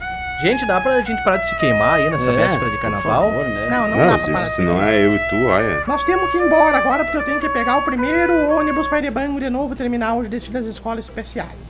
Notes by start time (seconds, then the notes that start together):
0.00 F#5
0.51 G#5
1.05 F#5
1.33 E5
1.59 D#5
2.11 C#5
3.20 D#5
4.78 E5
5.58 D5
5.86 C#5
6.39 D5
6.90 E5
7.18 D5
7.40 C#5
7.97 B4
8.48 C#5